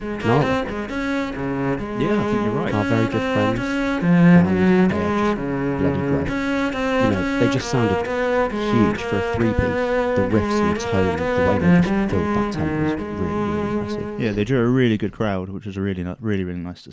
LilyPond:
\new Staff \with { instrumentName = "cello" } { \time 4/4 \tempo 4 = 134 gis8 ais8 c'8 gis8 cis'4 cis4 | gis2 cis'4 c'4 | cis'4 f4 fis4 gis4 | cis2 cis'4 c'4 |
cis'4 ais4 b4 gis4 | ais4 b2 gis4 | ais4 b4 f8 g8 gis4 | dis4 gis2. | }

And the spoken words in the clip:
Nala, Yeah, I think you're right. our very good friends, and they are just bloody great. You know, they just sounded huge for a three piece. The riffs and the tone, the way they just filled that tent was really, really impressive. Yeah, they drew a really good crowd, which was really, ni- really, really nice to